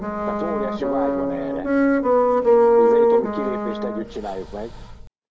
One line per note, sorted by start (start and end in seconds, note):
0.00 0.79 G#3
0.79 1.60 C#3
1.63 2.02 C#4
2.02 2.42 B3
2.43 3.22 A#3
3.22 4.03 G#3